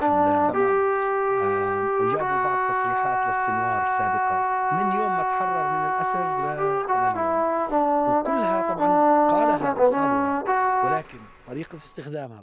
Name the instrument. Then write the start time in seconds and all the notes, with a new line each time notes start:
trombone
0.00 D4
0.53 G4
2.19 F#4
6.57 G4
6.88 F#4
7.15 E4
7.69 D4
8.24 E4
8.77 D4
9.62 C#4
9.77 B3
9.90 C#4
10.46 F#4